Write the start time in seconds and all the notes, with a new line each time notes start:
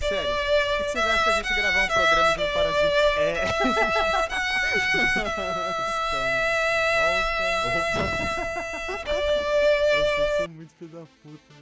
0.01 D5
0.95 E5
1.43 F#5
1.89 E5
2.37 D5
3.34 E5
4.29 F#5
5.24 E5
9.06 D5